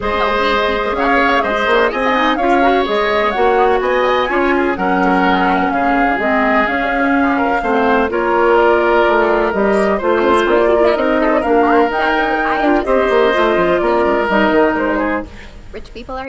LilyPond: <<
  \new Staff \with { instrumentName = "flute" } { \time 4/4 \tempo 4 = 126 dis''2 f''4 dis''4 | gis''4 f''4 dis''4 fis''4 | gis''2 fis''2 | f''4 dis''4 f''2~ |
f''4 cis''4 d''2 | dis''4 c''4 d''4 dis''4 | f''4 g''2 dis''4~ | dis''4 d''4 dis''4 c''4 | }
  \new Staff \with { instrumentName = "oboe" } { \time 4/4 c''2 cis''4 c''4 | dis''4 cis''2. | dis''4 cis''8 gis'8 ais'2 | gis'2.~ gis'8 ais'8 |
c''4 ais'2.~ | ais'4 c''4. ais'4 a'8 | ais'2. c''4~ | c''4 ais'2~ ais'8 gis'8 | }
  \new Staff \with { instrumentName = "clarinet" } { \time 4/4 gis'1~ | gis'8 dis'8 f'8 fis'8 gis'4 fis'4~ | fis'4 f'4 cis'2~ | cis'4 c'4 cis'2 |
c'4 f'2. | g'4 f'2 dis'4 | d'4 dis'4. f'8 g'4 | f'2 dis'2 | }
  \new Staff \with { instrumentName = "bassoon" } { \time 4/4 gis2 cis'4 gis8 ais8 | c'4 cis'4 gis4 ais4 | b4 cis'4 fis2 | cis4 gis4 cis'2 |
a4 ais2 a4 | g4 a4 ais4 c'4 | ais4 dis'4. d'8 c'8 ais8 | a8 f8 ais8 gis8 g8 dis8 gis4 | }
>>